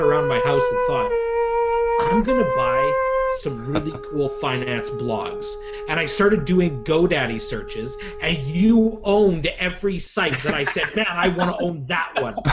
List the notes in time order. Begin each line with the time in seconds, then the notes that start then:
0.00 B4
1.09 A#4
2.26 C5
3.38 G#4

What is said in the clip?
around my house and thought, I'm gonna buy some really cool finance blogs, and I started doing GoDaddy searches, and you owned every site that I said, man, I want to own that one.